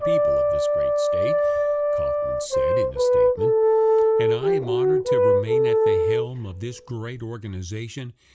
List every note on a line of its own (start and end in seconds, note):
0.00 2.50 D5
2.50 2.93 C5
2.95 3.37 B4
3.37 4.41 A4
4.41 4.62 G4
4.65 5.05 F#4
5.05 5.46 B4
5.46 6.31 A4